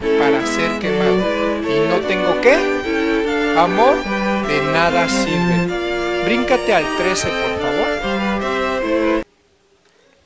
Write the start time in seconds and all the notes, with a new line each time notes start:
0.00 A3 C#4 E4 A4
0.40 G#3 B3 E5
0.81 F#3 F#4 A4 D5
1.18 E4 B4
1.24 G#3
1.62 A3 A4 C#5
1.92 G4
2.01 B3 D4 F#4 D5
2.43 G4 G5
2.83 C#4 E4 A4
3.24 D4 F5
3.64 B3 G4 G5
4.04 G3 G4 B4
4.42 C4 C5 E5
4.86 A3 C4 F5
5.09 G3
5.25 F3 F4 A5
5.67 A#3 D5 F5
6.51 A#5
6.78 D#4 G4 D#5
6.99 D4
7.15 A4 G5
7.21 C4
7.57 D4 D5 F5
8.01 G3 G4 C5
8.18 B4
8.39 C4 C5 E5
8.81 A3 E4 C5
9.00 B4